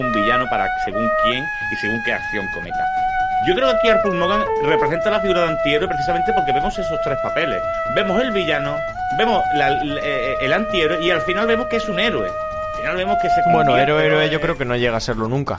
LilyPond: \new Staff \with { instrumentName = "flute" } { \time 4/4 \tempo 4 = 134 dis''4 fis''4 dis''4 gis''4~ | gis''2 fis''2 | e''4 cis''4 a'4 e''4~ | e''4 fis''2 e''4~ |
e''1 | fis''2 dis''2~ | dis''1~ | dis''4 f''2 cis''4 | }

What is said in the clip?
un villano para según quién y según qué acción cometa. Yo creo que aquí Arthur Morgan representa la figura de antihéroe precisamente porque vemos esos tres papeles. Vemos el villano, vemos la- el, eh, el antihéroe y al final vemos que es un héroe. Al final vemos que se Bueno, héroe, héroe, Eh, yo creo que no llega a serlo nunca.